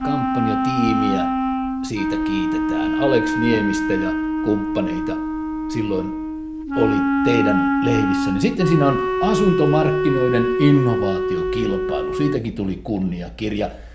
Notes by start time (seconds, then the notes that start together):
0.00 C4
1.93 D#4
6.67 C#4
8.56 F#4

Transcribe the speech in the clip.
Kampanjatiimiä siitä kiitetään. Alex Niemistä ja kumppaneita silloin oli teidän leivissänne. Sitten siinä on asuntomarkkinoiden innovaatiokilpailu. Siitäkin tuli kunniakirja.